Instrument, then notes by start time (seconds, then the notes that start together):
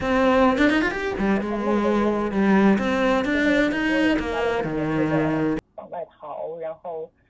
cello
0.00 C4
0.58 D4
0.69 D#4
0.81 F4
0.91 G4
1.18 G3
1.41 G#3
2.31 G3
2.78 C4
3.25 D4
3.71 D#4
4.19 A#3
4.64 D#3